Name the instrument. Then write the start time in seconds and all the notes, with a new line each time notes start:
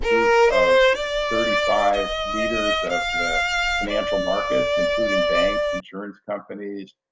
violin
0.03 A#4
0.50 C5
0.95 D5
1.93 D#5
2.89 F5
3.89 D5